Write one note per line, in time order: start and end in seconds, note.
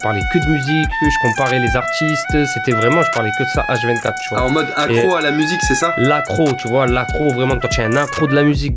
0.00 0.66 F#5
0.66 0.89 G5
0.90 1.35 A5
1.35 1.80 G5
1.80 2.24 E5
2.24 2.69 F#5
2.70 3.14 E5
3.14 3.57 F#5
3.57 4.02 G#5
4.03 4.93 F#5
4.94 5.16 G#5
5.16 5.38 F#5
5.38 5.81 G#5
5.81 6.26 E5
6.26 7.60 F#5
7.60 7.82 E5
7.83 8.05 D5
8.06 8.26 C#5
8.26 8.49 D5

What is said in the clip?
parlais que de musique, je comparais les artistes, c'était vraiment, je parlais que de ça H24, tu vois. Ah, en mode accro à la musique, c'est ça? L'accro, tu vois, l'accro, vraiment, toi, tu es un accro de la musique,